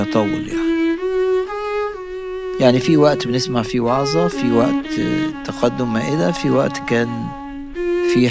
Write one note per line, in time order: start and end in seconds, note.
0.00 0.46 D#4
0.51 0.97 E4
0.97 1.46 F#4
1.47 1.93 G#4
1.93 3.86 F#4
3.87 4.33 G#4
4.33 4.81 C#4
4.84 5.31 D#4
5.31 7.73 C#4
7.75 8.23 F4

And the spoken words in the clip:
هطول يعني. يعني في وقت بنسمع فيه وعظة في وقت تقدم مائدة في وقت كان في